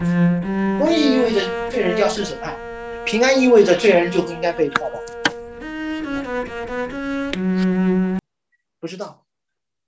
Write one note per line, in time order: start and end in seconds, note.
0.00 0.42 F3
0.43 0.87 G3
0.88 1.29 A3
1.29 1.72 A#3
1.72 2.16 A3
2.17 5.61 A#3
5.61 6.04 D#4
6.04 6.25 C#4
6.25 6.46 B3
6.46 6.68 A#3
6.68 6.89 B3
6.90 7.34 C#4
7.34 8.19 F#3